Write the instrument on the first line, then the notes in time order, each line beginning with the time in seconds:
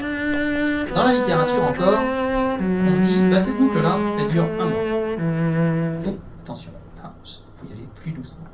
cello
0.00 D4
0.89 B3
1.76 C4
2.59 F#3
3.44 G#3
4.33 A3
5.17 E3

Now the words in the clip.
Dans la littérature encore, on dit, bah, cette boucle-là, elle dure un mois. Ou, attention, là, il faut y aller plus doucement.